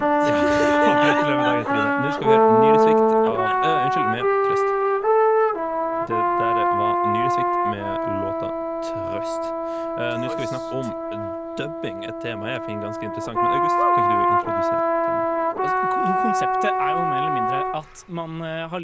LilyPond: \new Staff \with { instrumentName = "trombone" } { \time 4/4 \tempo 4 = 108 d'2. cis'4 | a2 fis'4. g'8~ | g'4 a'4 e'4 f'4~ | f'2 e'2~ |
e'1~ | e'1 | f'2 e'2 | fis'1 | }